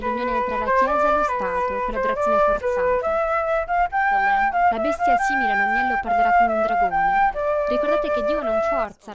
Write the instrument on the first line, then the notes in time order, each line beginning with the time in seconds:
flute
0.01 B4
0.66 C5
0.86 D5
1.28 B4
1.94 C5
2.15 D5
2.61 B4
3.02 E5
3.67 F5
3.91 G5
4.52 F5
4.75 E5
4.98 F5
5.18 G5
6.05 F5
6.47 E5
6.68 F5
6.90 G5
7.34 D5
8.42 E5